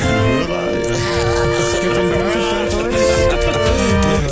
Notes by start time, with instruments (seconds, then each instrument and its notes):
0.00 cello A3, viola C4, violin C5 F5
0.24 violin D#5
0.46 cello A#3, viola F4, violin A#4 D5
2.89 cello A3, violin C5
3.31 cello A#3, violin A#4 D5
3.53 cello A3
3.75 cello G3, viola G4, violin D#5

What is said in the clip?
die Hörer. Ja. Ich gebe den Punktestand durch.